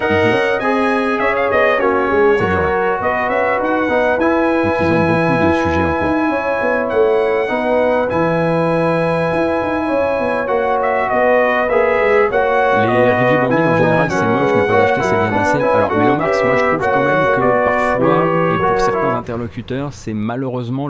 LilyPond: <<
  \new Staff \with { instrumentName = "trumpet" } { \time 4/4 \tempo 4 = 100 fis''4 gis''4 e''16 f''16 dis''8 cis''4~ | cis''4 dis''8 e''8 fis''4 gis''4~ | gis''2.~ gis''8 fis''8~ | fis''4. gis''2~ gis''8~ |
gis''4. fis''8 e''8 dis''4 e''8~ | e''8 fis''4 dis''4 gis''4 fis''8~ | fis''2 gis''8 fis''8 e''4 | fis''4 d''4 cis''2 | }
  \new Staff \with { instrumentName = "horn" } { \time 4/4 dis''2 cis''4 fis'8 gis'8 | ais'4 b'2.~ | b'2~ b'8 cis''4.~ | cis''8 b'2.~ b'8~ |
b'8 cis''2 b'4.~ | b'8 cis''4 b'2 ais'8 | b'8 cis''8 ais'8 b'4 a'8 b'4 | cis''4 b'2 ais'4 | }
  \new Staff \with { instrumentName = "trombone" } { \time 4/4 ais'4 gis'2 cis'4 | fis'2~ fis'8 dis'8 e'4~ | e'1~ | e'8 dis'4 e'2~ e'8~ |
e'4. fis'2 gis'8~ | gis'8 fis'2 e'8 dis'8 cis'8~ | cis'8 fis'8 e'8 d'8 e'8 fis'8 g'4 | fis'2 g'4 fis'8 e'8 | }
  \new Staff \with { instrumentName = "tuba" } { \time 4/4 dis'8 cis'8 c'4 cis'8 b8 ais8 gis8 | fis4 b8 cis'8 dis'8 b8 e'4 | e4 e'4 dis'8 cis'8 b8 a8~ | a8 b4 e2 e'8 |
dis'8 cis'8 b8 ais4 b4 ais8 | gis8 ais4 b4 e4 fis8 | gis8 ais8 fis8 b8 cis'8 d'8 cis'8 b8 | ais8 fis16 ais16 b4 e4 fis4 | }
>>